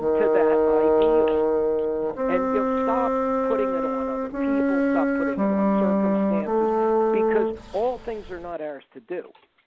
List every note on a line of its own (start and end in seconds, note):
0.00 2.14 D#3
2.15 4.29 C4
4.32 5.36 C#4
5.36 6.43 G3
6.45 7.52 A3